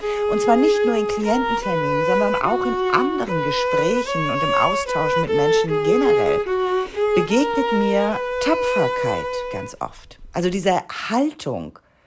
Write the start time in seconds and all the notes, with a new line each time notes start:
0.00 G#4
1.24 A#4
1.62 B4
2.44 F#4
3.27 B4
4.05 C#5
4.86 B4
5.27 A4
5.68 G#4
6.46 F#4
6.94 G#4
7.29 A#4
8.10 B4